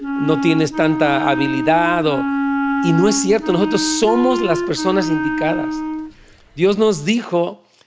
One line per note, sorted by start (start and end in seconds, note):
0.00 0.67 C#4
0.70 2.04 D#4
2.04 3.38 C#4
3.38 4.03 D#4
4.03 4.71 F4
4.73 6.08 D#4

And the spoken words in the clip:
no tienes tanta habilidad. Y no es cierto, nosotros somos las personas indicadas. Dios nos dijo